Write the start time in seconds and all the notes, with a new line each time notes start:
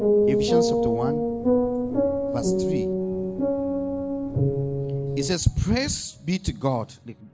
0.00 G#3
0.48 A#3
1.44 B3
1.94 C#4
2.42 F#3
3.38 C#4
4.35 C#3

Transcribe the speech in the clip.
Ephesians chapter 1, verse 3. It says, Praise be to God.